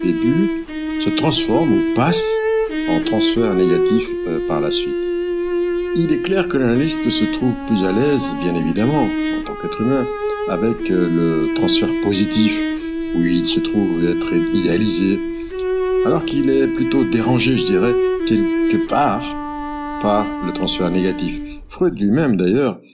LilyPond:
\new Staff \with { instrumentName = "viola" } { \time 4/4 \tempo 4 = 89 e'4 dis'4 e'4 a'4 | dis'8 e'8 fis'4 f'2~ | f'2 dis'4 cis'4~ | cis'4 dis'4 gis'2 |
e'2 dis'4 e'4~ | e'2. fis'4 | e'2 fis'4 e'4 | d'1 | }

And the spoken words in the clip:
début se transforme ou passe en transfert négatif euh, par la suite. Il est clair que l'analyste se trouve plus à l'aise, bien évidemment, en tant qu'être humain, avec euh, le transfert positif, où il se trouve être idéalisé, alors qu'il est plutôt dérangé, je dirais, quelque part par le transfert négatif. Freud lui-même, d'ailleurs,